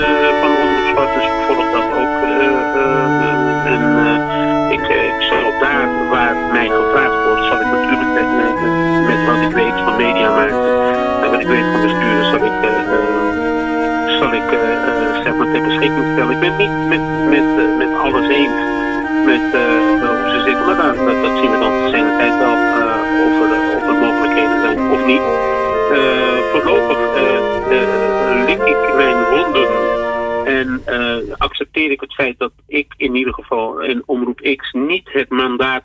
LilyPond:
<<
  \new Staff \with { instrumentName = "clarinet" } { \time 4/4 \tempo 4 = 63 d''4 e''4 fis''2~ | fis''8 e''8 a''4 gis''4 fis''4~ | fis''4 gis''4 fis''8 e''8 dis''4 | gis''4 fis''8 f''2~ f''8 |
g''2. gis''4 | g''2 dis''4 f''4 | g''4 f''4 dis''2 | d''4 dis''4 f''4 d''4 | }
  \new Staff \with { instrumentName = "saxophone" } { \time 4/4 a'1~ | a'2 gis'4 cis''4 | b'2 ais'4 fis'4 | b'4 ais'8 b'8 ais'2~ |
ais'1~ | ais'8 c''8 d''4 c''4 ais'4~ | ais'2 c''2 | ais'2 c''4. ais'8 | }
  \new Staff \with { instrumentName = "cello" } { \time 4/4 fis'4 e'4 d'2~ | d'4 e'2. | dis'4 e'8 dis'8 cis'4 b8 cis'8 | dis'8 d'8 dis'2 d'4 |
dis'2. f'4 | dis'4 d'4 g'4 f'4 | dis'4 f'4 g'4 f'4~ | f'4 g'4 f'2 | }
  \new Staff \with { instrumentName = "tuba" } { \time 4/4 d'4 cis'4 d'4 d4 | d'4 cis'4 b4 a4 | b4 e4 fis4 b4 | f4 fis8 gis8 ais2 |
dis2 dis'4 d'4 | dis'4 b4 c'4 d'4 | dis'4 d'4 c'8 ais8 a4 | ais8 gis8 g4 a4 ais4 | }
>>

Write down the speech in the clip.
van Omroep Zwart, dus ik volg dat ook. en ik, ik zal daar waar mij gevraagd wordt, zal ik natuurlijk met wat ik weet van media maken en wat ik weet van besturen, zal ik zal ik zeg maar ter beschikking stellen. Ik ben niet met, met, met alles eens met eh, eh, hoe ze zitten, maar dat, dat zien we dan te zijn tijd wel eh, of, er, of er mogelijkheden zijn of niet. Voorlopig lik ik mijn wonden en accepteer ik het feit dat ik in ieder geval en Omroep X niet het mandaat